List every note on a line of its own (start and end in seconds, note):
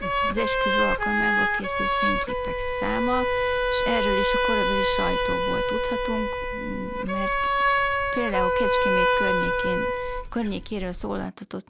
0.00 0.32 C#5
0.36 0.98 C5
0.98 1.62 G#4
1.62 2.26 C#5
2.27 7.06 B4
7.07 8.32 C#5
8.32 10.24 B4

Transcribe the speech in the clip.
az esküvő alkalmából készült fényképek száma, és erről is a korabeli sajtóból tudhatunk, mert például Kecskemét környékén, környékéről szólaltatott